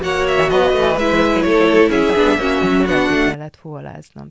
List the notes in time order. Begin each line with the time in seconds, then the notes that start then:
0.00 A#3 F#4 C#5 F#5
0.27 E5
0.49 B3 B4 D#5
0.72 A3
0.96 G#3 E4 E5
1.42 A3 A4 C#5
1.89 C#4 G#4 E5
2.15 B3 D4
2.37 A#3 C#4 F#4
2.61 F#3
2.86 B3 D4 F#5
3.10 A3